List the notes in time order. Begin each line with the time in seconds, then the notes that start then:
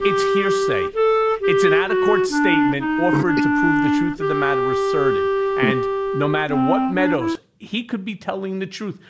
0.00 G4
0.93 A4
1.40 G4
1.85 F#4
2.28 D4
2.77 D#4
3.23 D4
4.18 G4
6.47 C4
6.93 D4
7.17 E4